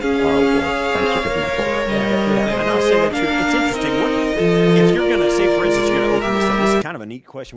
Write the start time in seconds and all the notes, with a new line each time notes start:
0.00 C#4 G#4 F5
0.61 G#4 C#5
0.93 C4
1.24 A#3 A#4
1.57 G#3
1.86 G3 D#5
2.48 G#3 G#4 C5
3.10 A#3 D4 A#4 F5
3.71 C4 D#4 D#5
4.36 F3 F4 A4
4.94 A#3 A#4 D5
5.62 G#3
6.20 G3 G4 E5